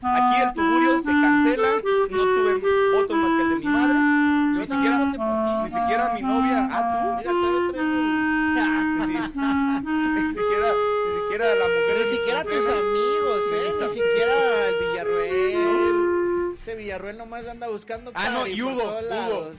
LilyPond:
\new Staff \with { instrumentName = "clarinet" } { \time 4/4 \tempo 4 = 116 b4 e'4 d'4 a'8 g'8 | fis'4 g'4 e'4 d'4~ | d'4 cis'4 a4 ais4 | c'4 ais4 f'4 dis'4~ |
dis'2 cis'4 dis'4 | gis'2 ais'2 | gis'2. ais'4~ | ais'4 gis'8 fis'8 f'2 | }